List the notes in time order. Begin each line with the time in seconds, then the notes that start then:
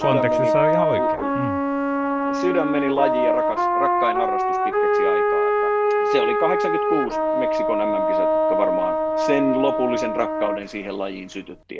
0.00 D#4
1.19 C#4
2.98 D#4
3.56 F4
4.14 F#4
4.72 G#4
7.09 D#4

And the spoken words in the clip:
mun kontekstissa on ihan oikein. Mm. Sydämeni laji ja rakas, rakkain harrastus pitkäksi aikaa. Että se oli 86 Meksikon MM-kisat, jotka varmaan sen lopullisen rakkauden siihen lajiin sytytti,